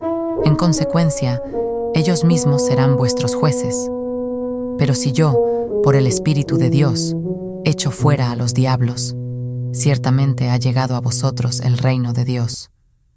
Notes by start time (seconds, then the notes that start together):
0.01 E4
0.40 D#4
0.75 C#4
1.52 A#3
2.28 B3
5.30 A#3
5.69 G#3
6.08 F#3
6.47 E3
7.23 F#3
8.00 B2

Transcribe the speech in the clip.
En consecuencia, ellos mismos serán vuestros jueces. Pero si yo, por el Espíritu de Dios, echo fuera a los diablos, ciertamente ha llegado a vosotros el reino de Dios